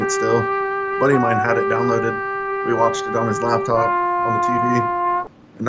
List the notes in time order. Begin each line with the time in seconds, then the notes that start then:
0.00 G4
1.11 F#4
1.47 G4
3.75 F4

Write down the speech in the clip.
it still. A buddy of mine had it downloaded. We watched it on his laptop on the TV, and